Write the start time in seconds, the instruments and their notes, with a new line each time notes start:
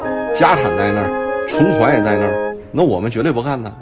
0.00 tuba C4, trombone D#4, horn G#4, trumpet G#5
0.27 tuba A#3, horn A#4
0.53 tuba G#3, trombone G#4, horn C5
0.75 tuba A#3
1.02 tuba C4
1.25 tuba C#4
1.51 trombone D#4, tuba D#4, horn A#4, trumpet G5
2.06 tuba G#3, horn C5, trumpet G#5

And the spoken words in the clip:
家产在那儿，存款也在那儿，那我们绝对不干呢。